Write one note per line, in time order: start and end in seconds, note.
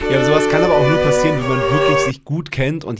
0.00 0.70 D4
0.00 1.40 F#4
0.00 0.69 A4
0.00 1.40 D5
0.69 1.39 B3
0.69 1.40 B4
1.39 2.09 A#3
1.39 2.10 G4
1.39 2.11 C#5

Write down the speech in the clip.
Ja, aber sowas kann aber auch nur passieren, wenn man wirklich sich gut kennt und